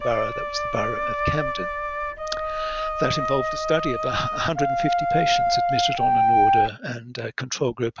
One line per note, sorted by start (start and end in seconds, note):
0.00 2.16 D5
2.16 4.51 D#5
4.54 5.95 F5
5.95 6.68 G5